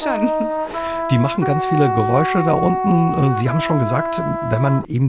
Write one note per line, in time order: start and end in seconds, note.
0.00 0.69 D#4
0.72 1.40 E4
1.40 3.45 F#4
3.45 4.83 E4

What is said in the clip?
schon. Die machen ganz viele Geräusche da unten. Äh, Sie haben schon gesagt, wenn man eben